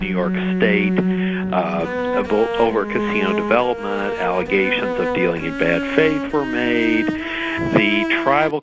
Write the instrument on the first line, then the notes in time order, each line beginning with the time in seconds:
cello
0.00 F#3
1.84 B3
2.25 A#3
2.69 G#3
3.59 A#3
4.46 B3
5.40 C#4
6.30 D#4
7.19 E4